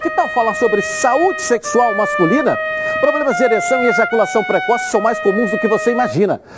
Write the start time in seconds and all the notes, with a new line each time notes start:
0.00 D#5
1.63 D5
2.46 D#5
3.30 F5
4.10 F#5
4.92 D#5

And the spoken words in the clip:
que tal falar sobre saúde sexual masculina? Problemas de ereção e ejaculação precoce são mais comuns do que você imagina.